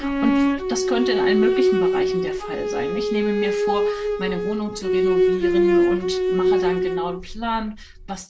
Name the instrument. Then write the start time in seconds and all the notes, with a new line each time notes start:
viola
0.00 C#4
0.58 F#4
2.39 G#4
4.82 F#4
5.40 F4
5.99 F#4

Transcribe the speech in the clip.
Und das könnte in allen möglichen Bereichen der Fall sein. Ich nehme mir vor, meine Wohnung zu renovieren und mache dann genau einen Plan, was